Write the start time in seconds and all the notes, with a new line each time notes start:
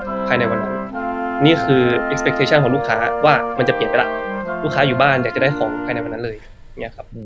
0.00 C3 G3 E4 C5
0.90 A3 C4 F4 F5
1.80 D#5
2.68 A#3 D5
3.55 D#3 G4 C5
3.99 A3
4.23 G3
4.42 F3 A3 F4
5.32 A#2 D4 A#4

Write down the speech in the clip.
ภายในวันนั้น นี่คือ expectation ของลูกค้าว่ามันจะเปลี่ยนไปละ ลูกค้าอยู่บ้านอยากจะได้ของภายในวันนั้นเลยเนี่ยครับ